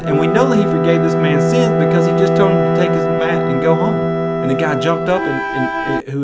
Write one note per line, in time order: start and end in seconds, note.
0.00 5.08 E3
0.00 5.12 B3
0.00 6.00 G4
0.00 5.11 E5
5.10 6.00 E4
5.10 6.00 G5